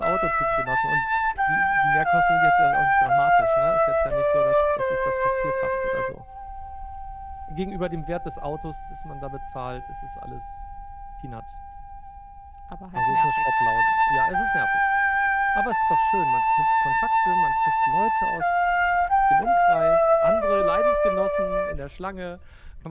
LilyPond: \new Staff \with { instrumentName = "flute" } { \time 4/4 \tempo 4 = 88 e''4 a''4 g''4 f''4 | g''8 f''8 e''4 d''4 c''4~ | c''4 g''2.~ | g''1~ |
g''2. a''4~ | a''4 g''2 a''4~ | a''2. f''4 | g''8 f''8 e''4 d''2 | }